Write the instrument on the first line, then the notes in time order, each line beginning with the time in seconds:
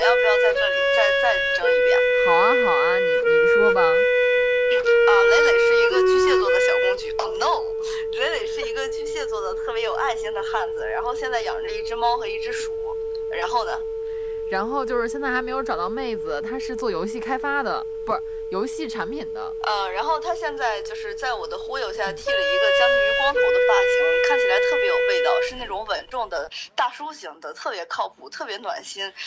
clarinet
0.00 B4
0.55 C#5
1.63 B4
3.22 A#4
3.75 B4
4.84 A#4
5.91 F#4
6.44 B4
6.95 A4
22.26 C#5
23.34 B4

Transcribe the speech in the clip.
要不要在这里再再征一遍？好啊，好啊，你你说吧。啊，磊磊是一个巨蟹座的小公举。Oh no，磊磊是一个巨蟹座的特别有爱心的汉子，然后现在养着一只猫和一只鼠。然后呢？然后就是现在还没有找到妹子，他是做游戏开发的。不是游戏产品的，呃，然后他现在就是在我的忽悠下剃了一个将近于光头的发型，看起来特别有味道，是那种稳重的大叔型的，特别靠谱，特别暖心。